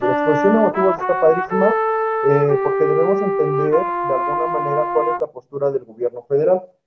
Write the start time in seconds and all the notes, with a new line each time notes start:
0.00 D4
0.73 E4
0.99 F#4
1.49 A4
2.48 G4
3.72 F4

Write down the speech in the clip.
Y la exposición de motivos está padrísima eh, porque debemos entender de alguna manera cuál es la postura del gobierno federal.